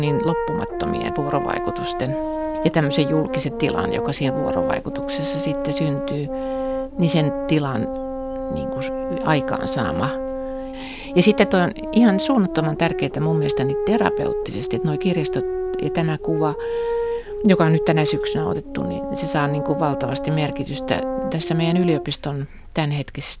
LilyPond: \new Staff \with { instrumentName = "horn" } { \time 4/4 \tempo 4 = 87 ais'4 f'2 dis'4 | cis'8. c'16 ais4 c'4 cis'4~ | cis'4 c'4 cis'4 c'4~ | c'1 |
cis'4 dis'4 e'8 fis'8 gis'4~ | gis'4 fis'2~ fis'8 gis'8 | ais'4 gis'2 cis'4~ | cis'2 c'4 f'4 | }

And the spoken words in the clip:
niin loppumattomien vuorovaikutusten ja tämmöisen julkisen tilan, joka siinä vuorovaikutuksessa sitten syntyy, niin sen tilan niin kuin aikaansaama. Ja sitten toi on ihan suunnattoman tärkeää mun mielestä niin terapeuttisesti, että nuo kirjastot ja tämä kuva, joka on nyt tänä syksynä otettu, niin se saa niin kuin valtavasti merkitystä tässä meidän yliopiston tämänhetkisessä